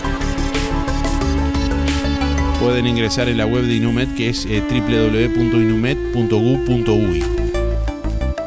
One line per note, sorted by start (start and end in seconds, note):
0.00 4.52 C#4
4.53 5.16 D4
5.16 5.81 E4
5.84 7.75 F4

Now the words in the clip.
Pueden ingresar en la web de Inumet que es eh, www.inumet.gov.uy.